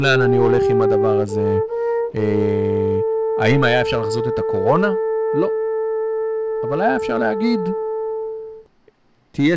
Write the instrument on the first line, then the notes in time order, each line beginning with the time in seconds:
horn
0.00 G4
1.28 A4
1.68 A#4
2.15 A4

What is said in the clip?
לאן אני הולך עם הדבר הזה. אה, האם היה אפשר לחזות את הקורונה? לא. אבל היה אפשר להגיד, תהיה